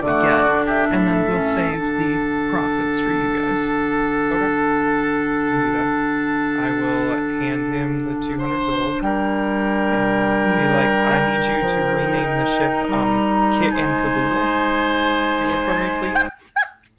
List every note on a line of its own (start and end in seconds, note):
0.00 0.86 D3
0.00 0.46 A3
0.00 0.64 D5
0.06 0.65 F#4
0.47 1.31 D4
0.65 0.86 G4
0.65 1.72 E5
0.89 1.72 A2
0.89 8.38 A4
1.31 1.73 C#4
1.72 9.01 D3
1.72 12.02 D4
1.72 9.00 F#5
8.38 9.02 C5
9.01 11.58 G3
9.01 13.72 A#4
9.01 12.86 G5
11.61 12.23 F3
12.02 16.29 D#4
12.23 12.87 D#4
12.87 13.73 G3
12.87 13.70 A#5
13.70 16.29 G#3
13.70 16.29 C5
13.70 16.27 G#5